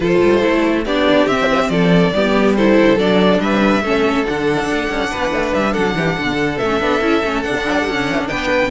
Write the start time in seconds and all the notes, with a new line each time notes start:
0.00 F3 F4 A4 C5
0.23 G3
0.41 A3 E4
0.85 B3 D4 G4 D5
1.27 C4 E5
1.69 F3 A4 D5
2.13 G3 B3 G4
2.55 E4 A4 C5
2.96 F#3 D4 D5
3.40 G3 B4 E5
3.81 A3 C#4 A4
4.25 D3 D4 F#5
4.65 D4
4.89 C#4
5.10 B3 B4
5.30 A3
5.54 G3 E5
5.72 F#3 A4 F#5
5.95 E3 G4
6.16 D3 A4
6.58 A3 C#4 E5
6.80 B3 D4
7.01 C#4 E4
7.24 A3 C#4
7.42 D4 F#5
7.87 C#4
8.29 B3 B4 G5